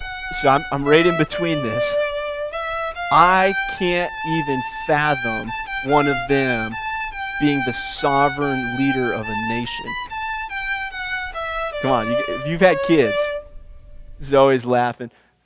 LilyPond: \new Staff \with { instrumentName = "violin" } { \time 4/4 \tempo 4 = 143 fis''2 e''4 d''4~ | d''2 e''4 f''4 | g''4 a''2. | g''4 a''8 g''8 f''4 g''4 |
a''4 g''2 fis''4 | g''2 a''4 ais''8 b''8 | a''4 g''4 fis''4 e''4 | d''2 cis''4 d''4 | }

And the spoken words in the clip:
so I'm, I'm right in between this. I can't even fathom one of them being the sovereign leader of a nation. Come on, you, if you've had kids, Zoe's laughing.